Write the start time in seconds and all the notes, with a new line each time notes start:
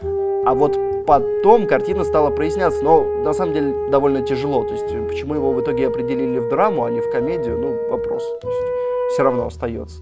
0.00 G4
1.04 G#4
5.28 A#4
8.43 B4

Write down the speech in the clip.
А вот потом картина стала проясняться, но на самом деле довольно тяжело. То есть, э, почему его в итоге определили в драму, а не в комедию, ну, вопрос. То есть, все равно остается.